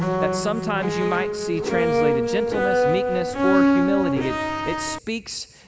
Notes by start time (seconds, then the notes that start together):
0.00 F#3
0.81 G#3
1.70 A#3
2.53 B3
3.33 C#4
4.20 D#4